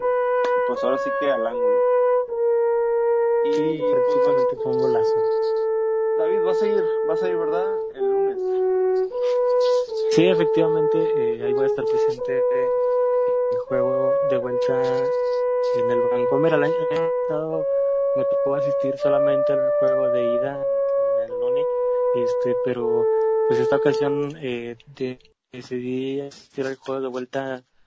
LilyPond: \new Staff \with { instrumentName = "horn" } { \time 4/4 \tempo 4 = 79 b'4 cis''4 b'4 ais'4~ | ais'4 b'4 a'2~ | a'2~ a'8 g'8 fis'4 | b'4 a'2 gis'8 a'8 |
b'2 cis''4 b'4~ | b'2. cis''4~ | cis''4 d''2 cis''4 | b'2 a'2 | }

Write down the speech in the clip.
pues ahora sí que al ángulo. Y, sí, pues, prácticamente fue un golazo. David, vas a ir, vas a ir, ¿verdad? El lunes. Sí, efectivamente, eh, ahí voy a estar presente el juego de vuelta en el Vancomer. El año pasado me tocó asistir solamente al juego de ida en el Lone, este, pero pues esta ocasión eh, decidí asistir al juego de vuelta